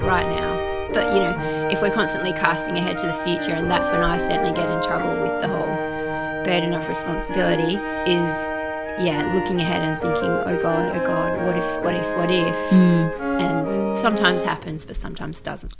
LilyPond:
<<
  \new Staff \with { instrumentName = "clarinet" } { \time 4/4 \tempo 4 = 132 dis''2 f''4 g''4~ | g''2~ g''8 f''8 g''4~ | g''2 f''2 | g''1 |
gis''4 g''2~ g''8 gis''8 | ais''4 g''4 f''4 g''4 | gis''4 g''4 gis''2~ | gis''4 f''4 dis''2 | }
  \new Staff \with { instrumentName = "flute" } { \time 4/4 ais'1~ | ais'1 | d''4 g'4 c''4 ais'4~ | ais'1~ |
ais'1~ | ais'2 d''8 c''8 ais'4 | c''4 cis''4 c''2~ | c''4 gis'4 ais'4 gis'4 | }
  \new Staff \with { instrumentName = "horn" } { \time 4/4 g'2 d'4 dis'4~ | dis'1 | d'4 dis'2 d'4 | dis'1 |
f'4 dis'2. | f'4 dis'4 ais'8 gis'8 g'8 f'8 | dis'1~ | dis'4 cis'2 c'4 | }
  \new Staff \with { instrumentName = "double bass" } { \time 4/4 dis'2 ais4 dis4~ | dis2 dis'4. d'8 | c'8 b8 c'8 ais8 gis4 ais4 | dis2. dis'4 |
d'4 dis'2. | d'4 dis'4 ais4 dis'8 d'8 | c'4 ais4 gis2~ | gis4 cis'4 g4 gis4 | }
>>